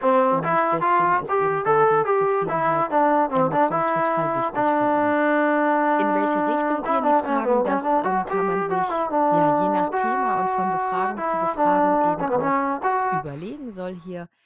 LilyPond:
\new Staff \with { instrumentName = "trombone" } { \time 4/4 \tempo 4 = 145 c'4 e'4 f'4 g'4 | a'4 g'4 e'4 d'4 | c'8 d'8 e'2 d'4~ | d'1~ |
d'8 e'8 d'8 cis'8 b8 cis'8 d'8 fis'8 | g'4 fis'8 e'8 d'2 | fis'2. e'4 | d'4. cis'16 b16 cis'4 fis'4 | }